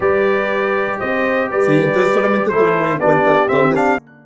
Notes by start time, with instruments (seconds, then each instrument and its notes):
0.00 tuba G3, trombone G4, horn B4, trumpet D5
0.99 tuba C4, horn C5, trumpet D#5
1.50 tuba G3, horn B4, trumpet D5
2.48 tuba A3, trombone E4, horn A4, trumpet C5
2.98 tuba B3, trombone D4, horn G4, trumpet D5
3.48 trombone C4, tuba C4, trumpet E5
3.75 trombone D4, trumpet F5